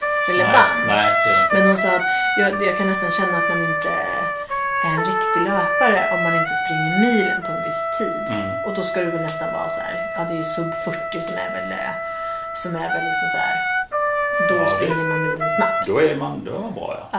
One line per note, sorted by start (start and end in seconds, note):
0.01 1.00 D5
1.02 1.49 E5
1.49 1.74 D5
1.77 1.99 E5
1.99 2.49 F#5
2.51 4.48 D5
4.48 4.97 C#5
4.97 5.46 A4
5.47 5.95 D5
5.95 6.45 E5
6.45 7.40 F#5
7.40 12.86 E5
12.88 13.87 F#5
13.91 14.88 D5
14.88 15.38 B4
15.39 15.89 E5